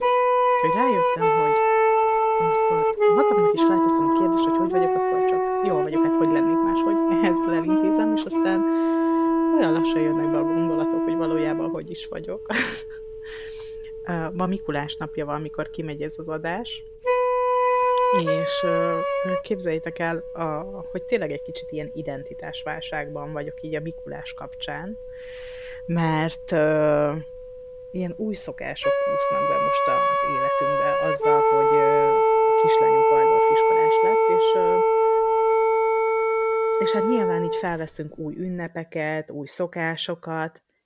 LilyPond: \new Staff \with { instrumentName = "saxophone" } { \time 4/4 \tempo 4 = 51 b'4 a'4. gis'8 e'4 | fis'4 e'4. dis'8 e'4~ | e'2 a'2~ | a'2~ a'8 b'4 cis''8~ |
cis''8 b'2.~ b'8~ | b'1~ | b'8 cis''2 a'4.~ | a'1 | }